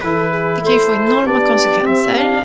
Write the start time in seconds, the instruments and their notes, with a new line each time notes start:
0.00 tuba E3, trombone E4, horn A4, trumpet B4
0.30 horn G#4
0.61 tuba A3, horn A4, trumpet C5
1.22 tuba B3, trombone D4, horn G4, trumpet D5
1.81 tuba C4, trombone C4, trumpet E5
2.15 trombone D4, trumpet F5